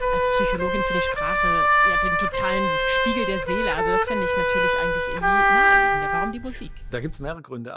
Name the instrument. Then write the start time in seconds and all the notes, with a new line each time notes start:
oboe
0.00 B4
0.58 C5
1.15 D5
2.32 C5
3.46 B4
3.76 A4
4.06 B4
5.21 G4